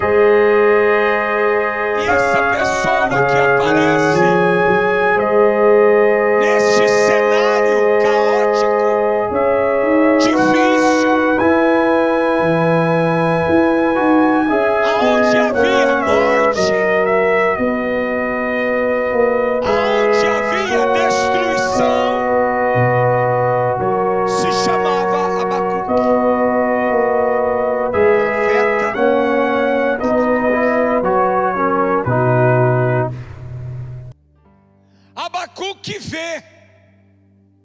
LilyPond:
<<
  \new Staff \with { instrumentName = "trumpet" } { \time 4/4 \tempo 4 = 58 dis''2 f''8 fis''8 f''8 fis''8 | gis''4 dis''2.~ | dis''4 e''4 fis''4 gis''4~ | gis''2. fis''8 e''8 |
dis''8 e''8 dis''2 e''4 | fis''4 dis''2 cis''4~ | cis''4 dis''2 e''4 | fis''4 dis''4 cis''4 b'4 | }
  \new Staff \with { instrumentName = "horn" } { \time 4/4 c''2 cis''8 dis''8 cis''4~ | cis''4 c''2.~ | c''4 cis''4 b'2~ | b'2 e''8 dis''8 cis''8 b'8 |
ais'4 b'2. | cis''4. b'4. ais'4~ | ais'4 b'2. | cis''4 b'4. ais'8 fis'4 | }
  \new Staff \with { instrumentName = "trombone" } { \time 4/4 gis'2~ gis'8 fis'8 gis'4~ | gis'1~ | gis'2 fis'4 e'4~ | e'4. fis'8 gis'4 cis'4 |
fis'2. gis'4 | fis'1~ | fis'2. gis'4 | cis'4 dis'8 e'8 fis'8 cis'8 dis'4 | }
  \new Staff \with { instrumentName = "tuba" } { \time 4/4 gis2 cis'4 cis8 dis8 | f8 fis8 gis2.~ | gis4 cis'8 dis'4. e'4 | e4 e'8 dis'8 cis'8 b8 ais8 gis8 |
fis4 b4. ais8 gis4 | ais4 b4 b,4 fis4~ | fis4 b4 ais4 gis4 | ais4 b4 fis4 b,4 | }
>>